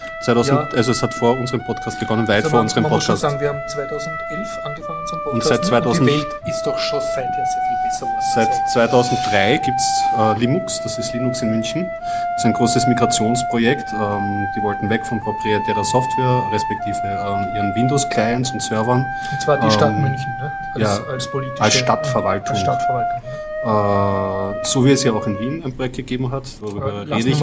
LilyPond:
\new Staff \with { instrumentName = "flute" } { \time 4/4 \tempo 4 = 75 e''2 fis''2 | e''2 d''2 | e''4 fis''4 g''4 fis''4 | g''4 e''2 f''4~ |
f''4 g''2 a''4~ | a''4 f''2 g''4~ | g''2 cis''4 dis''4 | f''4 dis''2 cis''4 | }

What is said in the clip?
2000, Ja. Also es hat vor unserem Podcast begonnen, weit Also vor man, unserem man muss schon Podcast. sagen, wir haben 2011 angefangen zum Podcast. seit 2000 die Welt ist doch schon seither sehr viel besser geworden. Seit Also, 2003 gibt's äh, Linux, das ist Linux in München. Das ist ein großes Migrationsprojekt. Ähm, die wollten weg von proprietärer Software, respektive ähm, ihren Windows-Clients und Servern. und zwar die Stadt ähm, München, ne? als, ja, als politische als Stadtverwaltung. Als Stadtverwaltung ja. Äh, so wie es ja auch in Wien ein Projekt gegeben hat, darüber lassen rede ich